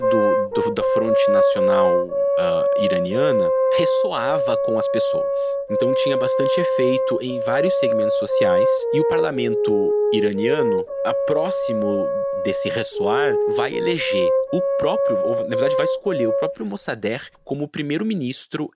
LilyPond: \new Staff \with { instrumentName = "horn" } { \time 4/4 \tempo 4 = 116 c''4 ais'8 c''8 cis''4 c''4 | cis''2 c''2 | cis''2. c''4~ | c''2 cis''2 |
c''4 ais'4 gis'2 | ais'4 cis''2.~ | cis''4 gis'4. ais'8 c''4 | cis''2 c''4 cis''4 | }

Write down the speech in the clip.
do, do da Fronte Nacional uh, Iraniana ressoava com as pessoas. Então tinha bastante efeito em vários segmentos sociais e o parlamento iraniano, a próximo desse ressoar, vai eleger o próprio, ou na verdade vai escolher o próprio Mossadegh como primeiro-ministro